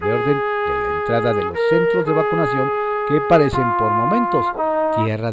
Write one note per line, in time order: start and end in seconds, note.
0.01 1.53 G#4
1.53 2.04 A#4
2.05 3.52 G#4
3.52 4.54 F4
4.57 5.08 D#4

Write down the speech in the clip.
de orden de la entrada de los centros de vacunación que parecen por momentos tierra